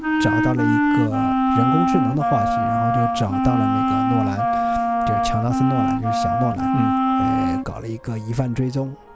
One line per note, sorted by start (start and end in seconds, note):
0.00 0.55 D#4
0.55 1.09 D4
1.09 2.17 C4
2.17 3.26 A#3
3.28 4.35 C4
4.35 5.44 A#3
5.46 6.00 C4
6.00 6.55 A#3
6.55 7.64 C4